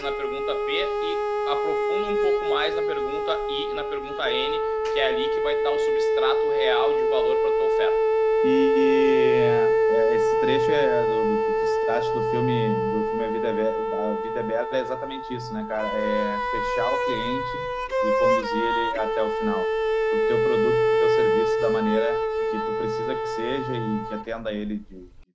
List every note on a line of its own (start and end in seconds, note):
0.00 4.21 G#4
4.23 15.78 A4
15.78 17.89 B4
17.90 18.42 C5
18.42 18.95 A#4
18.97 24.23 A4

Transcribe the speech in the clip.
na pergunta P e aprofunda um pouco mais na pergunta I e na pergunta N, que é ali que vai estar o substrato real de valor para a tua oferta. E é, esse trecho é do, do, que tu citaste do filme do filme A Vida é da Vida é Bela é exatamente isso, né, cara? É fechar o cliente e conduzir ele até o final para o teu produto, para o teu serviço da maneira que tu precisa que seja e que atenda ele de, de